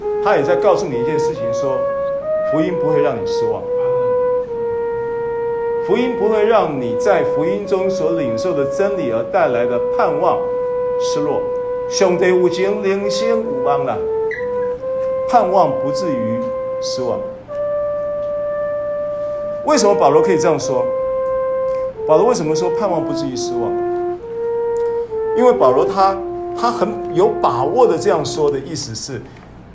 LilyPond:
\new Staff \with { instrumentName = "horn" } { \time 4/4 \tempo 4 = 67 gis'4 ais'8 cis''4 dis''8 b'8 ais'8 | b'4 ais'2~ ais'8 b'8~ | b'8 cis''2 b'4.~ | b'2~ b'8 c''8 b'8 a'8 |
b'8 c''2. d''8~ | d''2 ais'4 c''4~ | c''8 a'8 ais'8 e'8 f'4 ais'4 | a'8 g'8 f'2. | }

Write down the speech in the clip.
他也在告诉你一件事情：说福音不会让你失望。福音不会让你在福音中所领受的真理而带来的盼望失落。兄弟无情，领先无望了，盼望不至于失望。为什么保罗可以这样说？保罗为什么说盼望不至于失望？因为保罗他他很有把握的这样说的意思是，